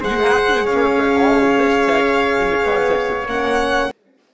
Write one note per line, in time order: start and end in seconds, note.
0.00 0.67 G#3
0.00 3.26 G#4
0.00 0.64 C5
0.00 0.66 F#5
0.64 2.62 C#4
0.64 3.90 C#5
0.64 3.27 F5
2.62 3.26 B3
3.26 3.91 A#3
3.26 3.91 C#4
3.26 3.91 F#5